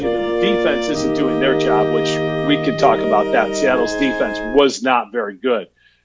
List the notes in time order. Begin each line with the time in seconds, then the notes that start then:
0.00 A#3 F4 D5
0.93 D#3 G4 D#5
2.77 G3 D#4 A#4
3.71 G#3 C5 G#5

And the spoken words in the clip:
Either the defense isn't doing their job, which we could talk about that. Seattle's defense was not very good,